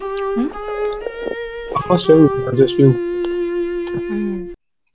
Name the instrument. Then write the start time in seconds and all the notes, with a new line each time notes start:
viola
0.00 G4
0.53 G#4
1.01 A#4
1.80 G#4
2.03 G4
2.53 F4